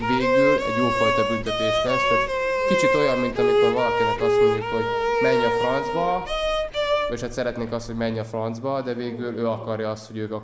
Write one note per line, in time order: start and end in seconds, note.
0.00 0.20 A#4
0.20 0.58 C5
0.58 1.42 C#5
1.46 1.87 D#5
1.87 2.27 C#5
2.27 3.32 C5
3.35 3.76 G#4
3.76 4.18 A#4
4.19 4.61 G#4
4.61 6.26 A#4
6.26 6.68 D#5
6.73 7.15 D5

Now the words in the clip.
végül egy jófajta büntetés lesz, tehát kicsit olyan, mint amikor valakinek azt mondjuk, hogy menj a francba, és hát szeretnénk azt, hogy menj a francba, de végül ő akarja azt, hogy ő,